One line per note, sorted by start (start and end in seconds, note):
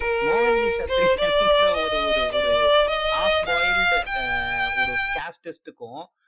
0.00 0.86 A#4
0.88 1.17 C5
1.17 1.73 D5
1.73 2.31 D#5
2.32 2.87 D5
2.87 3.45 D#5
3.46 4.03 F5
4.05 5.21 G5